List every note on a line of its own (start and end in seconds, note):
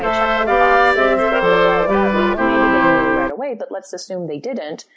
0.00 0.48 A3
0.00 0.46 A4
0.00 0.46 C5
0.00 0.46 E5
0.46 0.95 B3
0.46 1.17 G4
0.46 1.17 D5
0.46 0.93 F5
0.94 1.41 C4
0.94 1.41 E5
1.17 1.30 A4
1.17 1.88 C5
1.31 1.41 A#4
1.41 1.87 F3
1.41 1.87 A4
1.41 2.36 D5
1.87 2.34 G3
1.87 2.11 G4
1.87 2.36 B4
2.13 2.36 F4
2.36 3.30 C3
2.36 3.30 E4
2.36 3.30 G4
2.36 3.30 C5